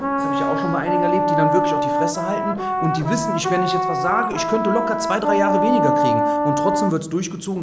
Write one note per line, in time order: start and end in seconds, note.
0.00 0.84 C#4
0.84 2.13 D4
2.13 2.57 E4
2.57 3.00 F#4
3.04 3.43 E4
3.43 4.30 F#4
4.35 5.22 E4
5.22 6.92 D4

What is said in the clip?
das habe ich ja auch schon bei einigen erlebt, die dann wirklich auch die Fresse halten und die wissen, ich, wenn ich jetzt was sage, ich könnte locker zwei, drei Jahre weniger kriegen. Und trotzdem wird es durchgezogen.